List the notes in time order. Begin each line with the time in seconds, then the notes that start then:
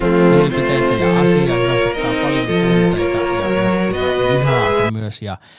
0.00 F3 A3 C4 F4
0.48 A3 C4 F4 C5
0.97 F3 F4 A4
1.45 A#3 A#4 C#5
1.93 C4 D#4 D#5
2.46 F3 F4 A4
2.95 A#3 A#4 C#5
3.43 F#3 F#4
3.91 B3 B4 D#5
4.42 A#3 G#4 E5
4.67 G#3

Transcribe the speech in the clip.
mielipiteitä ja asiaa. Se nostattaa paljon tunteita ja, ja vihaakin myös ja,